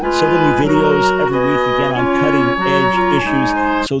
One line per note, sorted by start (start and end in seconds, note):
0.00 0.62 G#3
0.00 0.65 F4
0.00 0.65 B4
0.00 0.65 G#5
0.62 1.26 F#3
0.62 1.94 F#4
0.62 1.30 A#4
0.62 1.30 A#5
1.31 1.94 B3
1.31 1.94 D#5
1.31 2.59 G#5
1.94 2.57 C#4
1.94 2.57 F4
1.94 3.55 C#5
2.57 3.22 F#3
2.57 2.90 F#4
2.57 3.19 A#5
2.93 3.22 F4
3.19 3.87 G#3
3.19 3.87 D#4
3.19 3.84 G#5
3.55 3.87 C5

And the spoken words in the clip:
several new videos every week, again, on cutting edge issues. So